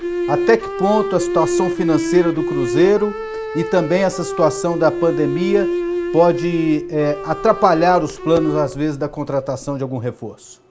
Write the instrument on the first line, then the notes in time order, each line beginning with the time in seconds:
viola
0.00 F4
0.60 G4
1.17 F4
1.75 E4
2.36 F4
2.94 A4
4.11 G4
4.66 F4
6.98 G4
8.18 F#4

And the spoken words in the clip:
Até que ponto a situação financeira do Cruzeiro e também essa situação da pandemia pode é, atrapalhar os planos, às vezes, da contratação de algum reforço?